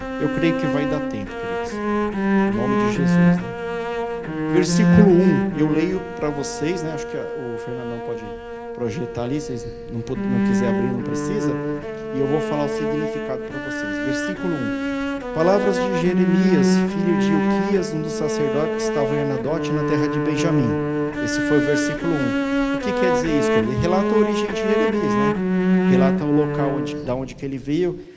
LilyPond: \new Staff \with { instrumentName = "cello" } { \time 4/4 \tempo 4 = 71 c'4. ais8 gis8 g8 gis8 f8 | ais4 dis8 f8 g8 dis8 ais4~ | ais1 | g4 d4 a2 |
d'4 cis'4 b4 fis4 | g4 a2 d4~ | d4 d'4 cis'4 b8 a8 | gis4 a8 gis8 fis4 d4 | }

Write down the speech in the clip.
Eu creio que vai dar tempo, queridos. Em nome de Jesus, né? Versículo 1, eu leio para vocês, né? Acho que a, o Fernandão pode projetar ali, se não, não quiser abrir, não precisa. E eu vou falar o significado para vocês. Versículo 1. Palavras de Jeremias, filho de Ilquias, um dos sacerdotes que estava em Anadote, na terra de Benjamim. Esse foi o versículo 1. O que quer dizer isso? Dizer, relata a origem de Jeremias, né? Relata o local onde, da onde que ele veio,